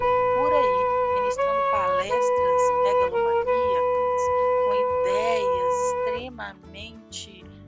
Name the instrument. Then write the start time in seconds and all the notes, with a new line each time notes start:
saxophone
0.00 B4
1.35 C#5
2.08 B4
3.10 A#4
3.44 B4